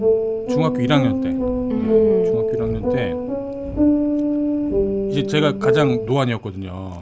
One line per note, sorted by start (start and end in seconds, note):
0.00 0.46 A3
0.46 0.92 B3
0.92 1.38 C4
1.38 1.85 B3
1.87 2.81 A3
2.83 3.28 B3
3.28 3.75 C#4
3.76 4.70 D4
4.70 5.61 G3
5.61 6.08 A3